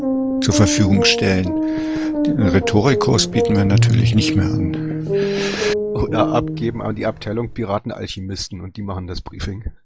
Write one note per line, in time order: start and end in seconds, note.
0.00 0.48 C4
0.50 0.95 D4
0.95 1.43 A#3
1.44 2.12 D#4
2.12 2.36 D4
2.40 2.61 C4
2.61 2.85 A#3
2.87 3.08 G#3
3.08 3.32 F3
3.34 3.69 A#3
3.69 4.15 A#2
4.15 5.07 D#3
5.07 5.55 G3
5.58 6.05 G#3
6.08 6.55 D#3